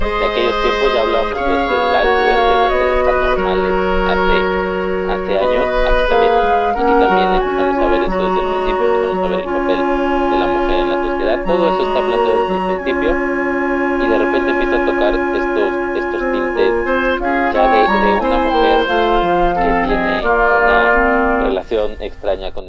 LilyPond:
<<
  \new Staff \with { instrumentName = "flute" } { \time 4/4 \tempo 4 = 89 dis''2 f''4 fis''8 f''8 | dis''4 cis''2. | dis''4 f''4 fis''4 gis''4 | ais''2 gis''2~ |
gis''4 ais''2 gis''4~ | gis''1~ | gis''4. f''8 g''8 ais''8 gis''8 g''8 | f''4. dis''8 d''2 | }
  \new Staff \with { instrumentName = "oboe" } { \time 4/4 c''2 cis''2~ | cis''8 b'8 ais'2. | b'2 ais'4 cis''4~ | cis''1~ |
cis''1~ | cis''1~ | cis''4 c''8 gis'8 cis''4 c''4~ | c''4 a'8 gis'8 f'2 | }
  \new Staff \with { instrumentName = "clarinet" } { \time 4/4 gis'2. fis'4~ | fis'1~ | fis'4 gis'4 cis'8 fis'4 f'8 | fis'2 f'2~ |
f'4 fis'2 f'4~ | f'1~ | f'2. e'4 | f'4 c'4 ais4 c'4 | }
  \new Staff \with { instrumentName = "bassoon" } { \time 4/4 gis2 cis'8 b8 ais4 | b4 fis2. | b4 ais8 gis8 ais8 fis8 cis'4 | fis8 gis8 ais8 fis8 cis'2~ |
cis'4 fis8 gis8 ais8 fis8 cis'4~ | cis'1 | c'8 ais8 c'8 cis'8 c'8 g8 c'8 ais8 | a8 f4. ais2 | }
>>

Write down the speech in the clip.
de aquellos tiempos. Ya hablábamos de, de Last Duel, de esas cosas tan normales hace, hace años, aquí también. Aquí también empezamos a ver eso desde el principio, empezamos a ver el papel de la mujer en la sociedad. Todo eso está planteado desde el principio y de repente empieza a tocar estos, estos tintes ya de, de una mujer que tiene una relación extraña con